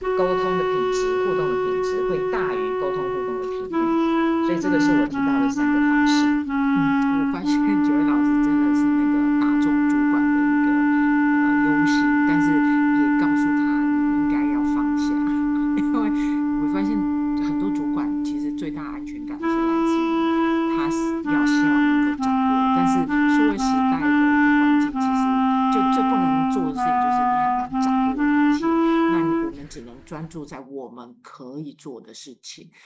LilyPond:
\new Staff \with { instrumentName = "clarinet" } { \time 4/4 \tempo 4 = 65 fis'1 | e'4 d'8 cis'8 d'4 cis'4 | d'1~ | d'1~ |
d'1~ | d'4 e'2 d'4 | c'4 d'8 c'8 d'4 c'4~ | c'4 b4 c'8 d'8 e'4 | }